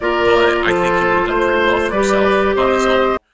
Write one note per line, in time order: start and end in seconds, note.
0.00 0.64 A#3
0.00 1.92 F4
0.00 0.65 A#4
0.00 0.63 D5
0.63 1.28 F3
0.63 1.29 A4
0.63 1.90 C5
1.28 1.91 A3
1.28 1.91 C5
1.90 2.55 G3
1.90 3.17 G4
1.90 2.55 B4
1.90 2.53 D5
2.55 3.17 C4
2.55 3.17 C5
2.55 3.17 D#5